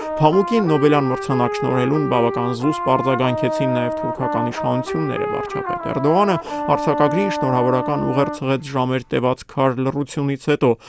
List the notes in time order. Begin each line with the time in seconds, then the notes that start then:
0.00 D#4
0.31 F4
0.66 G4
1.29 G#4
1.92 G4
2.62 F4
3.21 D#4
4.19 D4
4.54 D#4
4.86 G4
5.16 G#4
5.49 G4
5.65 F4
5.80 E4
6.48 D4